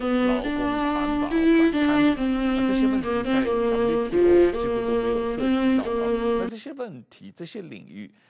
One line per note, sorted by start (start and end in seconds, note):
0.00 0.41 B3
0.43 1.29 D4
1.30 1.72 E4
1.72 2.16 D4
2.16 3.02 C4
3.03 3.24 A#3
3.24 3.44 C4
3.44 4.09 A#3
4.12 4.53 F3
4.53 5.39 A#3
5.39 5.82 C4
5.85 6.49 A#3